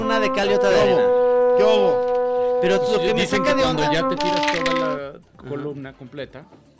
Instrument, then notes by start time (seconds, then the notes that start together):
trombone
0.00 C4
0.43 B3
3.29 C4
3.77 D4
3.97 C4
4.15 D4
4.57 C4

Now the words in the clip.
una de cal y otra ¿Qué de hubo? arena. ¿Qué hubo? Pero Pues lo que me saca de cuando onda... ya te tiras toda la columna completa,